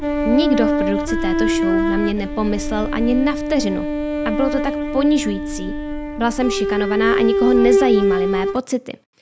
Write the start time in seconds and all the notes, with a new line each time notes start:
0.00 D4
1.07 E4
2.15 D4
6.41 G4